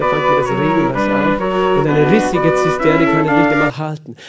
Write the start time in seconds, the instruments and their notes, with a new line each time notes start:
0.00 bassoon B3, viola F#4, flute B4, trumpet D5
0.44 bassoon F#3, flute A#4, trumpet C#5
0.69 viola E4
0.93 bassoon G3, viola D4, trumpet B4, flute B4
1.39 bassoon F#3, viola F#4, flute A#4, trumpet C#5
1.85 bassoon B2, viola D4, flute F#4, trumpet B4
2.32 bassoon B3, viola F#4, flute B4, trumpet D5
2.78 bassoon C#4, viola E4, trumpet E5
3.05 flute A4
3.26 bassoon D4, viola D4, trumpet F5
3.50 viola A#4, flute D5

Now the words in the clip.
Da fängt man das Regenwasser auf und eine rissige Zisterne kann es nicht einmal halten.